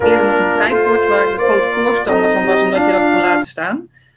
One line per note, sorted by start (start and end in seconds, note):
0.00 0.68 A#3
0.00 0.69 D4
0.00 1.39 F4
0.00 0.69 A#4
0.69 1.37 A3
0.69 2.07 F4
0.69 1.38 C5
1.37 2.06 A#3
1.37 1.71 C5
1.37 2.07 D5
1.71 2.06 A#4
2.07 2.76 C4
2.07 2.74 D#4
2.07 2.41 A4
2.07 2.75 D#5
2.42 2.75 G4
2.74 3.43 D4
2.74 3.44 D4
2.74 3.44 F4
2.74 3.44 F5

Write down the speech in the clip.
Eerder nog een krijtbord waar ik een groot voorstander van was, omdat je dat kon laten staan.